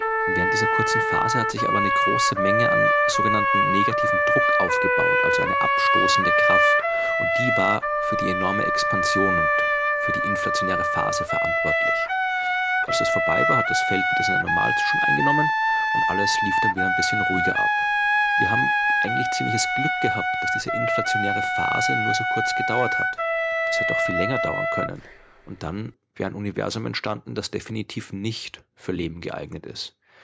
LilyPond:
\new Staff \with { instrumentName = "trumpet" } { \time 4/4 \tempo 4 = 77 a'2 cis''4 d''4 | cis''4 d''4 b'4 cis''4 | d''8. e''4~ e''16 d''2~ | d''2~ d''8 e''4 fis''8~ |
fis''8 e''4 fis''4 gis''4 a''8~ | a''4. fis''4 gis''4.~ | gis''8 fis''2 e''8 fis''4~ | fis''4.~ fis''16 e''2~ e''16 | }